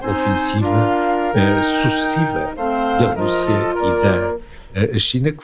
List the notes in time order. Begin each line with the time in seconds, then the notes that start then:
0.00 C4 D#4 C5 G#5
0.58 D4 F4 A#4 F5
1.33 D#4 G5
2.56 A3 C4 C5 F5
3.15 F3 F4 A#4 D#5
3.46 A4
3.74 A#3 A#4 D5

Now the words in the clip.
ofensiva sucessiva da Rússia e da China que